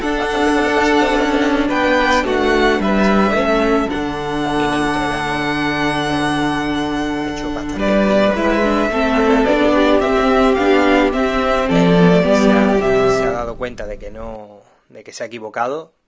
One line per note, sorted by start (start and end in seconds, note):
0.00 3.35 D4
0.00 1.13 D4
0.00 1.67 A4
0.00 1.68 F#5
1.14 1.70 C#4
1.68 2.24 B3
1.68 2.24 B4
1.68 2.25 G5
2.24 2.79 A3
2.24 2.80 F#4
2.24 2.81 F#5
2.79 3.31 G3
2.79 3.35 B4
2.79 3.89 E5
3.31 3.86 A3
3.31 3.89 C#4
3.31 7.78 A4
3.89 7.75 D3
3.89 8.33 D4
3.89 7.78 F#5
7.75 8.31 G3
7.75 8.89 B4
7.75 8.35 D5
8.34 8.88 G#3
8.34 8.62 E4
8.34 9.45 E5
8.63 8.91 D4
8.88 9.44 A3
8.88 9.48 C4
8.88 9.74 A4
9.45 10.00 B3
9.45 10.02 D4
9.45 10.00 D5
9.74 11.67 G4
10.00 10.56 C4
10.00 10.57 C4
10.00 10.54 E5
10.54 11.13 B3
10.54 11.12 D4
10.54 11.10 F5
11.12 11.95 C4
11.12 11.68 C4
11.12 11.68 E5
11.67 12.25 F3
11.67 12.22 A4
11.67 12.80 D5
12.00 12.11 B3
12.11 12.22 A3
12.22 12.79 G3
12.22 12.77 B3
12.22 13.34 G4
12.79 13.35 C3
12.79 13.34 G3
12.79 13.36 E5